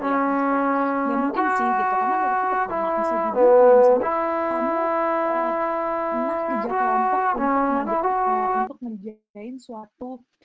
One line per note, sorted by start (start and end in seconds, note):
0.00 1.33 C#4
1.35 2.69 F#4
2.69 3.33 E4
3.33 4.00 B3
4.02 6.68 E4
6.69 7.35 F#4
7.37 7.86 C#4
7.86 8.02 E4
8.02 8.67 F#4